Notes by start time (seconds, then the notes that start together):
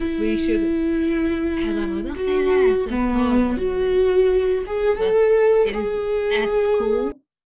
0.00 E4
2.15 F#4
2.90 B3
3.57 F#4
4.66 G#4
4.97 A4
5.73 G#4